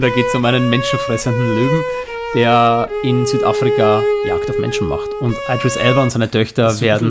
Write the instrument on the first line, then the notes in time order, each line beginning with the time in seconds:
violin
0.01 B4
0.43 C#5
1.23 B4
2.05 A#4
2.87 G#4
5.29 C#5